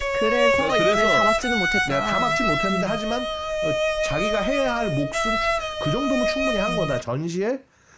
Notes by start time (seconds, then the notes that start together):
0.00 C#5
0.69 D#5
0.93 E5
1.42 F#5
1.90 E5
2.86 D#5
5.13 E5
5.59 D#5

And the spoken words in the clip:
그래서, 네, 그래서 이번에 다 막지는 못했다. 다 막지 못했는데 하지만 어, 자기가 해야 할 몫은 추- 그 정도면 충분히 한 거다. 전시에